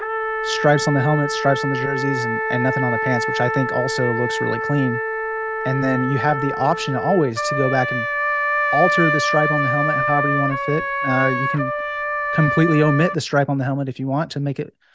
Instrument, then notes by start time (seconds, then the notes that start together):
trumpet
0.00 A4
7.35 D5
10.50 C#5
11.57 D5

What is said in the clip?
Stripes on the helmets, stripes on the jerseys, and, and nothing on the pants, which I think also looks really clean. And then you have the option always to go back and alter the stripe on the helmet however you want to fit. Uh, you can completely omit the stripe on the helmet if you want to make it